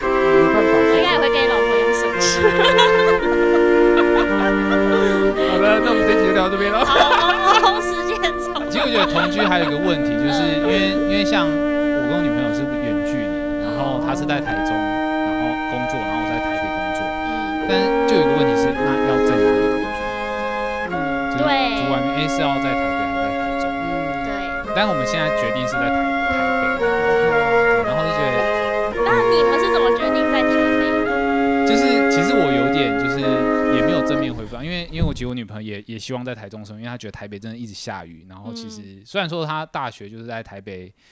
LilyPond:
<<
  \new Staff \with { instrumentName = "trumpet" } { \time 4/4 \tempo 4 = 56 c''4 d''4 c''4 ais'4~ | ais'4 dis''4 d''2 | f''1~ | f''4. g''2~ g''8~ |
g''4. gis''2 f''8~ | f''2. dis''4 | f''4 fis''8 f''8 dis''4 cis''4 | dis''4 f''2 dis''4 | }
  \new Staff \with { instrumentName = "viola" } { \time 4/4 g'8 a'8 ais'4. a'8 f'4 | g'4. a'8 ais'2~ | ais'1~ | ais'1~ |
ais'4. gis'4 c''4 cis''8~ | cis''2. c''4 | cis''2 c''4 ais'4 | gis'1 | }
  \new Staff \with { instrumentName = "cello" } { \time 4/4 e'4 f'2 d'4~ | d'4 dis'4 f'2 | d'1~ | d'4. dis'2~ dis'8~ |
dis'8 cis'4 dis'4 gis'4.~ | gis'1~ | gis'4 ais'4 gis'4 f'4 | dis'4 cis'2 dis'4 | }
  \new Staff \with { instrumentName = "bassoon" } { \time 4/4 c'4 ais4 f4 ais4 | g4 c'4 ais2~ | ais1~ | ais4. dis'2~ dis'8~ |
dis'8 ais4 c'4 gis4 cis'8~ | cis'2. gis4 | cis'8 c'8 ais4 gis4 ais4 | c'4 cis'2 c'4 | }
>>